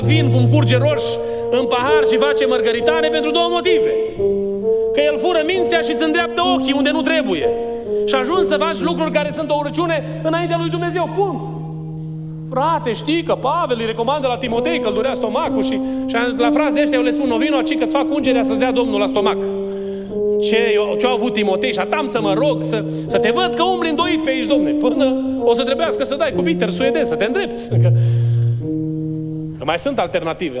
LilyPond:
\new Staff \with { instrumentName = "tuba" } { \time 4/4 \tempo 4 = 65 ais,4 ais4 a4 ais4 | a8 g8 a4 ais4 c'4 | ais8 gis8 g8 f8 dis2~ | dis2.~ dis8. b16~ |
b8. c'4 d'4 dis'4 c'16~ | c'8. g4 gis2~ gis16 | dis4 ais4 dis'8 d'8 c'8 ais8 | gis8 f8 ais4 ais,4 dis4 | }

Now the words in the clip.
vin cum curge roș în pahar și face mărgăritare pentru două motive. Că el fură mințea și îți îndreaptă ochii unde nu trebuie. Și ajungi să faci lucruri care sunt o urăciune înaintea lui Dumnezeu. Punct. Frate, știi că Pavel îi recomandă la Timotei că îl durea stomacul și, și la fraze ăștia eu le spun, o vino aici că-ți fac ungerea să-ți dea Domnul la stomac. Ce, ce a avut Timotei și atam să mă rog să, să te văd că umbli îndoit pe aici, domne, până o să trebuiască să dai cu bitter suedez, să te îndrepți. Că, că mai sunt alternative